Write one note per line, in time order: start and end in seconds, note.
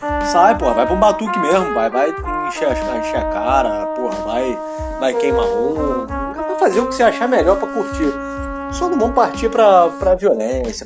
0.01 0.60 D4
0.60 1.24 D#4
1.26 1.58 F4
1.58 1.90 G#4
1.91 2.23 G4
2.25 2.55 F4
2.55 5.11 D#4
5.11 5.75 A#3
5.76 6.07 C4
6.07 6.36 C#4
6.36 6.68 D#4
6.69 7.01 C4
7.02 10.18 C#4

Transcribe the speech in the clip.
Sai, porra, vai pra um batuque mesmo, vai, vai encher, encher a cara, porra, vai, vai queimar um, vai fazer o que você achar melhor para curtir. Só não vamos partir pra, pra violência,